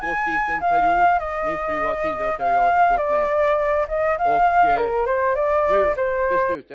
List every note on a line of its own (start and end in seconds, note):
0.00 0.59 G#5
0.60 1.19 F5
1.19 2.38 D#5
2.38 2.97 F5
2.97 3.86 D5
3.87 4.17 D#5
4.17 4.76 F5
4.76 5.05 A#4
5.05 5.35 C5
5.35 5.94 D5
5.96 6.55 C5